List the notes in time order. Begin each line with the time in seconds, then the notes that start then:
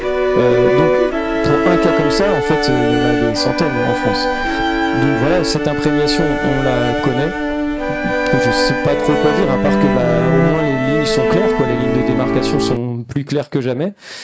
0.00 B3 F#4 B4 D5
1.09 C#4 E4 A4 E5
2.22 D4 F#5
3.33 B3 B4 G5
4.45 C#4 E4 A4
5.56 D4 F#5
7.77 B3 B4 G5
8.88 A3 F#5
9.45 G3 E5
9.99 E3 G4
10.56 A3 A4
11.12 B3
11.66 A2 C#4
12.23 G4